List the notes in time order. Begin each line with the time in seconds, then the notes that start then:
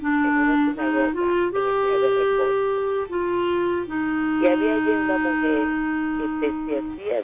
0.00 D4
0.74 D#4
1.13 F4
1.51 G4
3.09 F4
3.86 D#4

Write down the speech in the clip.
en una sinagoga en el día de reposo. Y había allí una mujer que desde hacía